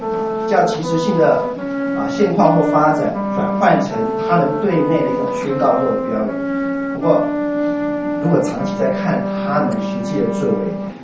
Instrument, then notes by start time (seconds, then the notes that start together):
bassoon
0.00 A3
0.81 B3
1.55 C#4
2.37 D4
3.12 G3
3.89 A3
4.68 B3
5.48 C4
6.26 C#4
6.99 D4
8.57 G3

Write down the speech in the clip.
比较即时性的。啊，现况或发展转换成他们对内的一种宣告或者标语。不过，如果长期在看他们实际的作为，